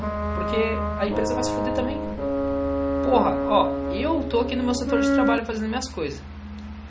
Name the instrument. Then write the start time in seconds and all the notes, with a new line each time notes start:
bassoon
0.00 G#3
1.09 G#2
2.16 C#3
4.85 C#4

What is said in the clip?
Porque a empresa vai se foder também. Porra, ó, eu tô aqui no meu setor de trabalho fazendo minhas coisas.